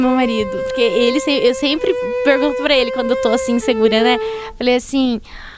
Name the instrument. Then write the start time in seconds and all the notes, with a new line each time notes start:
violin
0.00 C5
1.77 B4
2.71 C5
3.60 A4